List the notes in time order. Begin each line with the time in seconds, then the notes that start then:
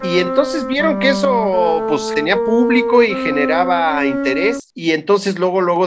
0.00 C4
0.78 G3
1.51 A3
2.31 A#3
3.07 C4
3.84 C#4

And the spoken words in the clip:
Y entonces vieron que eso pues tenía público y generaba interés y entonces luego luego